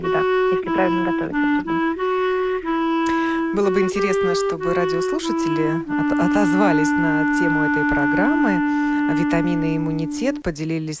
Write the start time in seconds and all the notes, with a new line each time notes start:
0.01 F#4
0.63 E4
1.30 D4
1.64 E4
1.95 F#4
2.62 E4
3.60 F#4
3.92 G4
4.57 F#4
5.20 E4
5.85 D4